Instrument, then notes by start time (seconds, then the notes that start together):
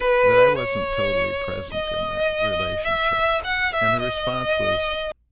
violin
0.00 B4
0.55 C#5
1.71 D#5
2.84 E5
3.44 F#5
3.72 E5
3.98 D#5